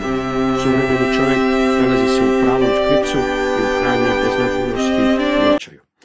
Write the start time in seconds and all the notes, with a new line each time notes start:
0.00 C3 C4 G4 E5
0.91 C4
2.60 D5
3.01 B3 D4 G5
4.73 C4 D#5
5.18 D4 D5